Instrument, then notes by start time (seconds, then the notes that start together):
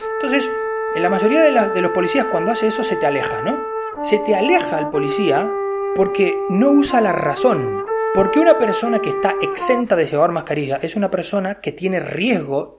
trombone
0.00 A4
3.95 D4
4.93 G4
6.88 F4
7.36 G4
7.86 A4
8.83 G4
9.59 F4